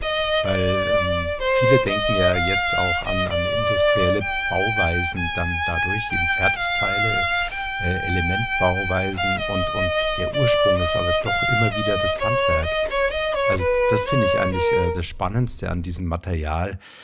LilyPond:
\new Staff \with { instrumentName = "violin" } { \time 4/4 \tempo 4 = 128 dis''4 d''2 c''4 | dis''4 f''4. dis''8 d''4~ | d''4 g''2 gis''4~ | gis''4 g''4 f''2 |
g''2.~ g''8 f''8 | dis''2 d''4 dis''4 | f''4 dis''4 cis''4 dis''8 cis''8 | dis''8 cis''8 b'4 cis''4 ais'4 | }